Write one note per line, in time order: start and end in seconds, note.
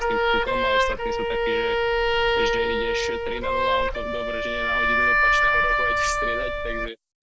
0.00 0.46 A#4
0.46 0.95 C5
0.98 3.41 A#4
3.41 3.91 C5
3.93 6.88 D5